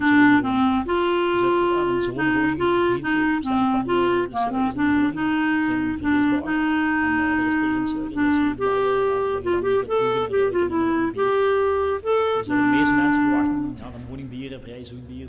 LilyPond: \new Staff \with { instrumentName = "clarinet" } { \time 4/4 \tempo 4 = 140 d'4 c'4 f'2~ | f'4 dis'4 f'4 dis'4 | c'4 f'4 ais8 c'8 d'4 | dis'2 d'4 dis'4~ |
dis'2. d'4 | g'2 f'8 g'8 a'4 | g'8 f'8 e'4 g'2 | a'4 d'2. | }